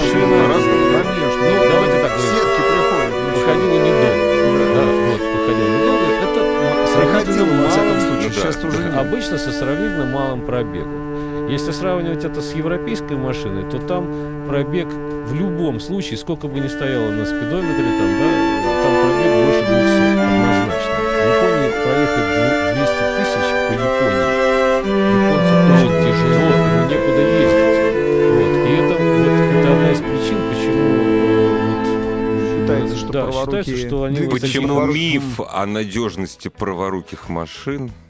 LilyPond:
<<
  \new Staff \with { instrumentName = "violin" } { \time 4/4 \tempo 4 = 58 b'8 cis''8 d''4 e''4 d''4~ | d''4 cis''4 d''4 e''4 | fis''1~ | fis''1~ |
fis''4 a''2 g''8 f''8 | e''4 f''4 g''4 e''4 | d''4 e''4 c''4 b'4~ | b'4 a'2. | }
  \new Staff \with { instrumentName = "violin" } { \time 4/4 fis'4 b'4 cis''4 b'4~ | b'4 a'4. gis'8 a'4~ | a'1~ | a'1~ |
a'2 d''2 | cis''4 d''2 c''4 | b'2~ b'8 a'4. | gis'4 e'2. | }
  \new Staff \with { instrumentName = "viola" } { \time 4/4 d'8 e'8 fis'4 g'4 fis'4 | f'4 e'4 d'4 e'4 | d'1~ | d'1~ |
d'4 e'4 f'4 e'8 d'8 | a'2 g'2~ | g'4 gis'4 e'4 f'4 | e'8 d'8 c'2. | }
  \new Staff \with { instrumentName = "cello" } { \time 4/4 b,4 b4 ais4 b8 a8 | gis4 a4 b4 cis'4 | d'2 d2~ | d1 |
d'4 cis'4 b8 a8 g4 | a4 d'4 b4 c'4 | g8 f8 e4 a4 d4 | e4 a,2. | }
>>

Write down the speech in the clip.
машина По-разному, Конечно. Ну, давайте так в говорить. Сетки приходят. Ну, чё. походила недолго, Да. вот, походила недолго, это сравнительно Приходило, во всяком малым случае. Ну да, Сейчас уже да. нет. Обычно со сравнительно малым пробегом. Если сравнивать это с европейской машиной, то там пробег в любом случае, сколько бы ни стояло на спидометре, там, да, э, там пробег больше 200, однозначно. В Японии проехать дву- 200 тысяч по Японии японцу очень Трудно, тяжело, трудно, ему да, некуда да, ездить. да. Вот. И это вот это одна из причин, почему э, вот Считается, что да, праворукие считается, что они Почему миф о надежности праворуких машин?